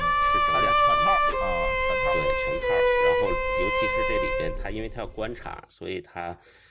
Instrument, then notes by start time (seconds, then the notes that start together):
viola
0.00 D5
1.32 C5
2.61 B4
3.25 C5